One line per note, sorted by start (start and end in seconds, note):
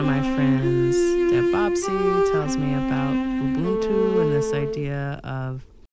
0.00 0.60 C4
0.62 1.82 F4
1.82 2.42 G4
2.43 3.63 C4
3.63 4.83 A3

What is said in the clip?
of my friends, Deb Bobsey, tells me about Ubuntu and this idea of,